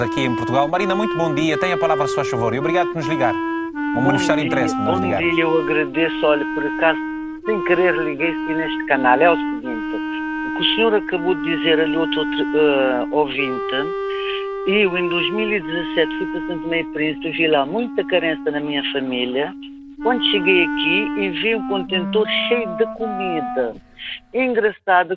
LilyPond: \new Staff \with { instrumentName = "clarinet" } { \time 4/4 \tempo 4 = 81 e'4 f'4 g'4. f'8 | e'4 d'4 c'4 f'4 | dis'2 f'4 dis'4 | d'4 dis'2 d'4~ |
d'2 g'2 | f'4 dis'2 cis'4~ | cis'2. d'4~ | d'4 c'8 g8 a4 b4 | }